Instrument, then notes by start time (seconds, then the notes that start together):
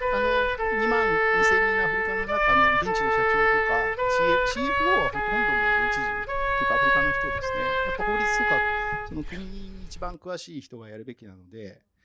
oboe
0.00 B4
0.58 A4
2.27 D5
2.85 A4
3.97 B4
4.55 C#5
5.12 G#4
6.27 C#5
7.41 C5
7.98 G#4